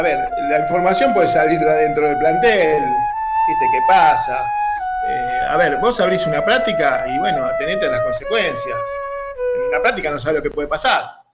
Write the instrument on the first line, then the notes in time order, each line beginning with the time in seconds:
flute
0.00 F#5
0.29 F5
1.98 F#5
2.57 G#5
3.12 A5
4.23 G#5
4.78 F#5
5.96 E5
7.07 F#5
7.35 E5
7.61 D#5
8.22 C#5
9.36 B4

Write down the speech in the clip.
ver, la información puede salir de adentro del plantel, ¿viste qué pasa? Eh, a ver, vos abrís una práctica y bueno, atenete a las consecuencias en una práctica no sabes lo que puede pasar.